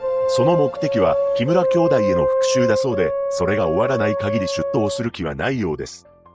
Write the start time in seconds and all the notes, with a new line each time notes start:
0.00 C5
0.73 C#5
1.45 C5
2.88 C#5